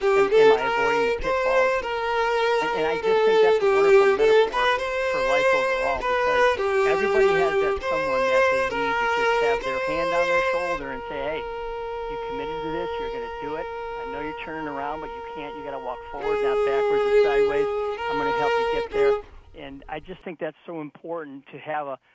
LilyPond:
\new Staff \with { instrumentName = "violin" } { \time 4/4 \tempo 4 = 100 g'8 a'8 ais'4 c''4 ais'4~ | ais'4 a'4 g'4 a'8 b'8 | c''2 b'4 g'4~ | g'4 c''4. ais'4. |
c''2 ais'2~ | ais'1~ | ais'2. gis'4~ | gis'2 ais'4. gis'8 | }